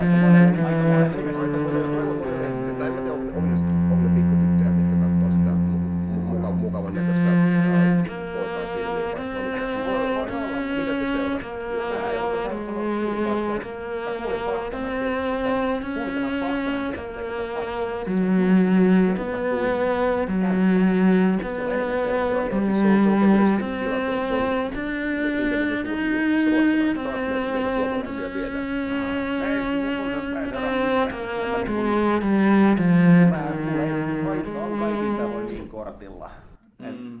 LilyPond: \new Staff \with { instrumentName = "cello" } { \time 4/4 \tempo 4 = 54 f8 e8 d4 c4 f,4~ | f,2~ f,16 f4 ais8.~ | ais16 c'4 cis'4 ais4 gis8.~ | gis16 ais4 c'4 cis'4 ais8.~ |
ais16 fis4 b4 fis4 b8.~ | b16 g4 c'4 d'4 dis'8.~ | dis'16 c'4 cis'2~ cis'16 c'8 | ais8 gis8 g8 f8 dis4 gis4 | }